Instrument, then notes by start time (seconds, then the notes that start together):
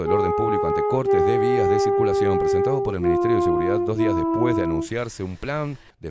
saxophone
0.00 G#4
1.00 G4
2.95 F4
3.91 E4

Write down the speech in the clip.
del Orden Público ante cortes de vías de circulación, presentado por el Ministerio de Seguridad dos días después de anunciarse un plan de